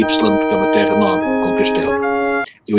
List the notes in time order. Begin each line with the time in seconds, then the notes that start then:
0.00 D#4 A#4 G5
1.21 C4 G#4 G#5
1.83 C#4
2.02 F5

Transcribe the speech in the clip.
Y, porque é uma terra nobre, com castelo. Eu